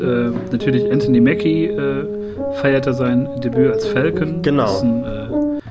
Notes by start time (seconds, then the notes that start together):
0.00 F#3
0.59 G#3
2.37 C#4
3.53 A3
3.82 G#3
4.12 F#3
4.69 C#4
5.31 D4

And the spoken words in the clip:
äh, natürlich Anthony Mackie, äh, feiert er sein Debüt als Falcon. Genau. Ein, äh,